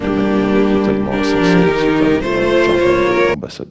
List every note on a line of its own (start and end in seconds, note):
0.00 1.39 G3
0.00 1.11 A#3
0.00 1.09 D4
0.00 1.11 G4
1.09 1.67 D4
1.09 2.21 G4
1.09 2.20 A#4
1.39 1.66 F3
1.66 2.22 D#3
1.66 2.23 D#4
2.20 2.79 A3
2.20 3.34 F4
2.20 2.77 C5
2.20 3.09 C5
2.79 3.34 A#3
2.79 3.34 C#5
3.09 3.34 A#4